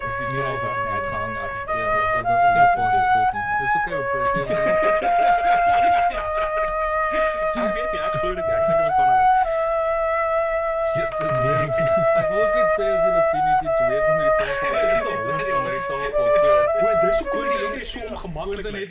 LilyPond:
\new Staff \with { instrumentName = "flute" } { \time 4/4 \tempo 4 = 108 cis''2. dis''4 | f''4 fis''4 gis''4 cis''4 | dis''4 f''2 dis''4~ | dis''2. e''4 |
fis''4 e''2. | dis''4 e''4 dis''4 e''4 | fis''8 e''8 dis''4 cis''8 e''8 cis''4~ | cis''4 d''4 e''4 cis''4 | }